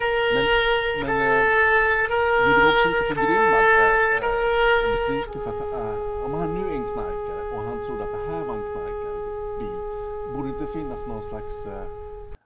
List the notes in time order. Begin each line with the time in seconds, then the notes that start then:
0.00 A#4
1.06 A4
2.09 A#4
3.16 A4
4.21 A#4
5.26 G#4